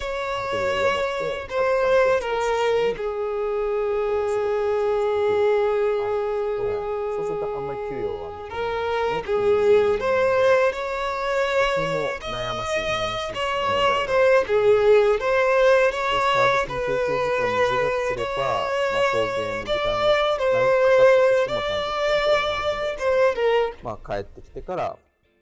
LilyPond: \new Staff \with { instrumentName = "violin" } { \time 4/4 \tempo 4 = 81 cis''2 c''4 ais'4 | gis'1~ | gis'2.~ gis'8 ais'8~ | ais'8 gis'4 c''4 cis''4.~ |
cis''8 dis''4. cis''4 c''8 gis'8~ | gis'8 c''4 cis''4 b'4.~ | b'8 cis''2 d''4 c''8~ | c''4 d''2 c''8 ais'8 | }